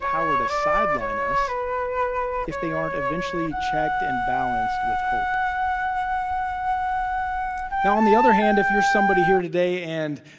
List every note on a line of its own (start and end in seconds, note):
0.00 0.49 C#5
0.49 0.98 D5
0.99 1.47 C#5
1.47 2.46 B4
2.50 3.49 C#5
3.50 7.70 F#5
7.70 7.95 G5
7.95 8.41 A5
8.41 9.40 G5